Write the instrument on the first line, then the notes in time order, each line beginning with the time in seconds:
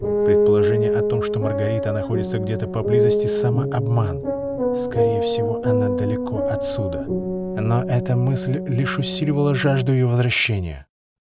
tuba
0.01 G#3
1.40 C#4
2.10 F#3
2.83 G#3
3.53 C#3
4.23 C#4
4.58 B3
4.94 A#3
5.63 B3
6.34 C#4
7.08 F#3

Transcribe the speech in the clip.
Предположение о том, что Маргарита находится где-то поблизости, самообман. Скорее всего, она далеко отсюда. Но эта мысль лишь усиливала жажду ее возвращения.